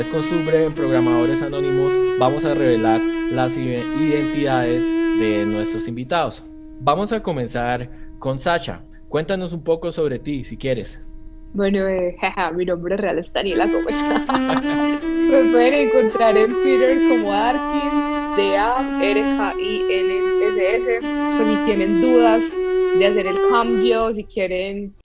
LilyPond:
\new Staff \with { instrumentName = "viola" } { \time 4/4 \tempo 4 = 80 dis'4 e'4 fis'4 e'4~ | e'4 dis'4 e'2 | dis'1~ | dis'1~ |
dis'2 e'8 d'8 c'8 d'8 | e'4 a'8 g'8 fis'8 e'8 d'4~ | d'4 cis'4 fis'2 | d'4 e'4 fis'4 g'8 fis'8 | }